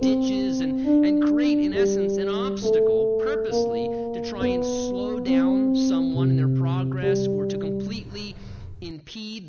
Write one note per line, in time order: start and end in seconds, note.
0.00 0.84 C4
0.84 1.72 D4
1.72 2.61 G3
2.61 3.50 A3
3.50 4.38 A#3
4.40 5.26 B3
5.26 6.14 C4
6.14 7.01 C3
7.01 7.89 G3